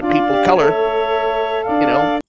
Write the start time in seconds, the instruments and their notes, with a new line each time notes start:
0.00 tuba D4, saxophone F4, clarinet D5, flute F5
0.27 saxophone G4
0.53 tuba A3, saxophone A4, clarinet C#5, flute E5
1.63 tuba D4, clarinet D5, flute F5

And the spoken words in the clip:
at people of color. You know,